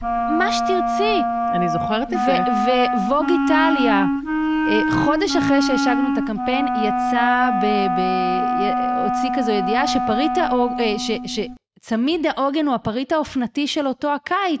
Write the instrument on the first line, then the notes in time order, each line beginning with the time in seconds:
clarinet
0.01 A#3
2.11 B3
3.17 C#4
4.22 D#4
5.25 C#4
6.32 B3